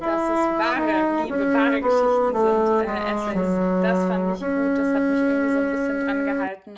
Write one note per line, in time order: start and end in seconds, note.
0.00 0.75 E4
0.75 1.27 D#4
1.28 1.80 C#4
1.81 2.32 B3
2.32 2.84 A3
2.85 3.33 G#3
3.33 4.37 F#3
4.40 6.47 C#4